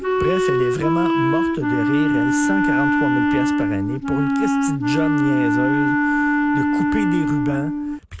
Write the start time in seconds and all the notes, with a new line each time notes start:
0.00 F#4
0.77 E4
1.58 D4
3.99 C#4
4.78 D4